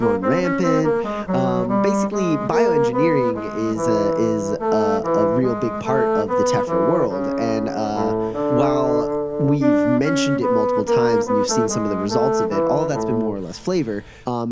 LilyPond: \new Staff \with { instrumentName = "bassoon" } { \time 4/4 \tempo 4 = 144 ais8 c'8 cis'8 c'8 ais8 gis8 fis4 | g4 gis4 ais4 b4 | gis4 e2 a4 | e4 gis4 a4 b4 |
e4 cis2 a,4 | d2. d'4 | cis'4 b4 ais4 b8 a8 | gis4 a4 e4 a,4 | }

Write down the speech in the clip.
run rampant. Um, basically, bioengineering is a, is a, a real big part of the Tephra world, and uh, while we've mentioned it multiple times and you've seen some of the results of it. All of that's been more or less flavor. Um,